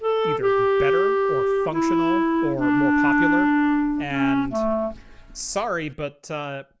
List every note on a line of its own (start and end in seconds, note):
0.00 0.40 A4
0.40 1.70 G4
1.70 2.56 E4
2.56 4.07 D4
4.07 4.49 C#4
4.49 4.92 A3